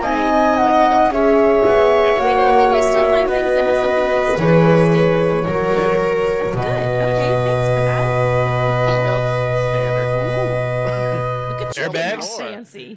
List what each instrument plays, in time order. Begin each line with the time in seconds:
0.00 double bass C4, horn D#4, viola D#5, flute G#5
0.57 flute F#5
1.07 double bass C#4, horn G#4, flute E5
1.14 viola C#5
1.65 double bass B3
2.18 double bass A#3, horn F#4, flute F#5
2.72 flute E5
3.26 double bass B3, viola B4, flute D#5
4.37 double bass E3, horn G#4, flute C#5
5.46 double bass F#3, horn F#4, viola A#4
6.53 double bass B2, viola B4, flute D#5